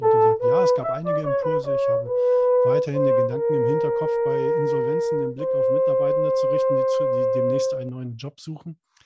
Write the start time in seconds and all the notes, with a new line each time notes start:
0.01 A4
0.40 B4
0.81 E5
1.05 D5
1.23 C#5
1.42 B4
1.63 C#5
2.05 B4
2.93 C5
3.30 A#4
5.38 C5